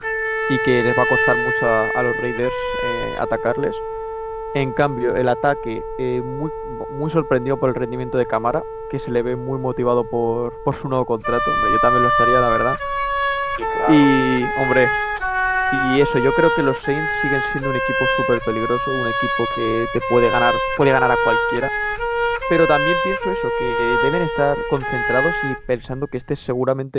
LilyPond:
\new Staff \with { instrumentName = "oboe" } { \time 4/4 \tempo 4 = 75 a'2. b'4 | a'1~ | a'1~ | a'2 d''2 |
cis''4 a'4 gis'4 fis'4 | ais'4 gis'4 c''4 cis''4~ | cis''4 c''4 ais'4 gis'8 ais'8 | c''4 ais'2 gis'4 | }